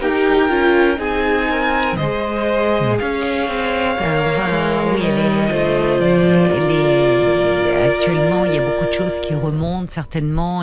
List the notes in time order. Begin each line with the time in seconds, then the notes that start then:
0.00 D#4 G4 A#4 G5
0.49 C#4 F4
0.96 C4 D#4 G#4 G#5
1.49 A#4
1.96 G#3 G#4 C5 D#5
2.98 C#4 C#5 F5
3.47 C4
3.99 A#3 A#4
4.49 G#3
4.99 G3 D#5
5.47 A3 F4 C5
5.99 F3 D5
6.49 A#3 A#4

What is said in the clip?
votre faute. Oui. Bon. Euh, on va, oui, elle est, elle est actuellement. Il y a beaucoup de choses qui remontent certainement